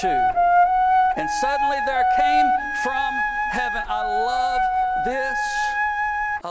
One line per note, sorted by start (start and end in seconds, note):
0.00 0.32 F#5
0.34 0.65 F5
0.65 1.13 F#5
1.13 1.93 G#5
1.93 2.57 F#5
2.57 3.84 G#5
3.86 5.11 F#5
5.11 6.38 G#5